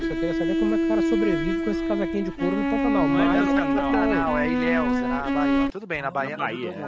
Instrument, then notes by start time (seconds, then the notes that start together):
viola
0.00 E4
2.37 C#4
4.26 B3
5.26 C#4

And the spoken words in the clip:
Só queria saber como é que o cara sobrevive com esse casaquinho de couro no Pantanal. Não é mas Pantanal. tá bom. Não, é Ilhéus, é na Bahia. Mas tudo bem, na Bahia não Bahia, mudou é.